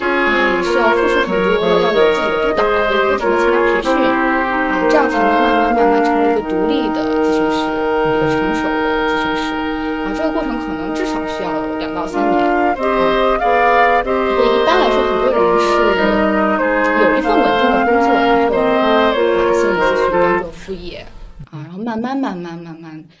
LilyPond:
<<
  \new Staff \with { instrumentName = "flute" } { \time 4/4 \tempo 4 = 94 cis''2. dis''4~ | dis''4 cis''4 c''2 | f''2 g''2~ | g''1~ |
g''2. f''4 | dis''4 f''4 dis''2 | d''4 dis''4 c''4 f''4~ | f''4 dis''4 cis''4 c''4 | }
  \new Staff \with { instrumentName = "oboe" } { \time 4/4 gis'4 ais'8 c''8 cis''2 | c''4 ais'8 gis'8 g'2 | c''4 ais'2.~ | ais'1~ |
ais'1 | c''4 d''4 c''2 | ais'2 gis'4 c''4 | ais'4 c''4. ais'4 a'8 | }
  \new Staff \with { instrumentName = "clarinet" } { \time 4/4 f'2 ais'8 gis'8 ais'4 | gis'8 g'8 f'4 e'4 dis'4~ | dis'4 d'4 dis'2~ | dis'1~ |
dis'2. f'4 | g'4 gis'4 g'4 fis'4 | f'4 dis'2~ dis'8 c'8 | cis'4 c'4 f'4 fis'8 f'8 | }
  \new Staff \with { instrumentName = "bassoon" } { \time 4/4 cis'8 c'8 ais4 fis8 f8 dis4 | gis4 ais4 c'4. ais8 | a4 ais4 dis2~ | dis1~ |
dis4 dis'2 d'4 | c'4 b4 c'8 ais8 a4 | ais8 gis8 g4 gis4 a4 | ais4. a8 ais4 dis8 f8 | }
>>